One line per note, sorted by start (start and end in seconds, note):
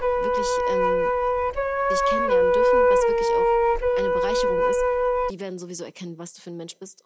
0.00 1.52 B4
1.55 2.28 C#5
2.28 3.01 B4
3.01 3.77 A#4
3.80 5.30 B4